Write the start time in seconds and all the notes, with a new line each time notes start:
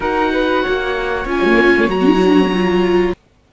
0.00 D#4 F#4 A#4 F#5
0.32 B4
0.62 A#3 C#5
1.25 C#4 F4 G#5
1.88 F#3 F#4 A#5
2.53 F4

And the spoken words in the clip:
Und mit, mit diesem